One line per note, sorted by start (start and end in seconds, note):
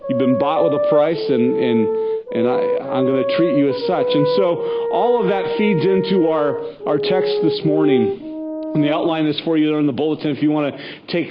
0.00 0.53 C#5
0.53 1.10 D5
1.11 2.24 A4
2.26 2.81 B4
2.81 3.66 C#5
3.66 3.80 B4
3.80 3.94 A#4
3.94 4.48 B4
4.48 6.75 A#4
6.79 7.60 G#4
7.60 8.16 G4
8.19 9.33 D#4